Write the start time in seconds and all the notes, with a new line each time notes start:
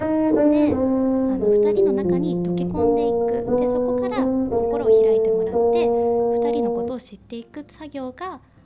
0.00 D#4
0.36 D4
0.71 C4
1.40 G#3
1.74 G3
2.03 F3
2.77 A#3
3.47 B3
4.15 C4
4.51 A#3
4.83 A3
5.52 A#3